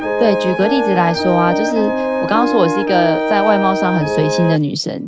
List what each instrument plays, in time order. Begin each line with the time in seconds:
0.00 tuba G#3, trombone D#4, horn C5, trumpet G#5
0.58 tuba A#3, trombone D4, horn A#4
1.14 tuba D#4, trombone D#4, trumpet G5
1.46 tuba D4
1.73 tuba C4, horn C5, trumpet G#5
2.30 tuba D4, trombone F4, horn A#4
2.85 trombone D#4, tuba D#4, trumpet G5
4.01 tuba G#3, horn C5, trumpet G#5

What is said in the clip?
对，举个例子来说啊，就是我刚刚说我是一个在外貌上很随性的女生。